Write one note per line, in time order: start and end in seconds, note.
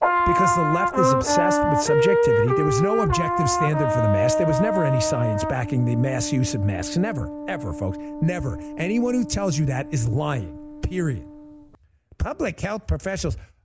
0.03 0.93 F4
0.93 1.24 C4
1.25 1.86 D4
1.86 2.47 A#4
2.47 3.09 G4
3.09 3.71 F4
3.71 5.56 D#4
5.56 11.75 D4